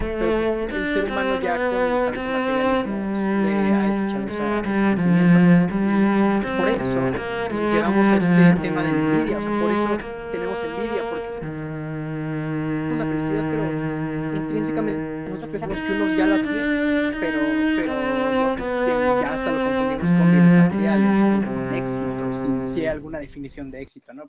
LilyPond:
\new Staff \with { instrumentName = "cello" } { \time 4/4 \tempo 4 = 84 a4 d'8 c'8 b4 c'4 | g2 gis8 g8 f4 | g4 c'8 c8 ais8 gis8 g8 f8 | dis4 gis4 ais2 |
dis1~ | dis2 dis'4 d'4 | dis'4 c'4 b4 c'4 | f4 g4 c2 | }